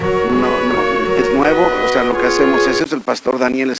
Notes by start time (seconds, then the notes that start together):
0.00 F#3 F#4 A#4 C#5
0.34 G#3 B4
0.71 A#3 C#5
1.05 F#3 A#4
1.40 B3 B4 D#5
2.12 F4 G#4 C#5